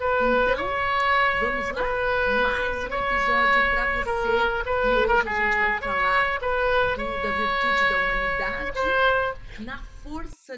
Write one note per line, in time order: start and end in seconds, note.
0.00 0.56 B4
0.56 1.73 C#5
1.76 2.90 B4
2.90 4.05 C#5
4.05 4.64 A#4
4.65 5.08 B4
5.08 5.22 A#4
5.25 5.81 G#4
5.81 6.39 C#5
6.41 6.97 B4
6.97 8.72 C#5
8.75 9.33 C5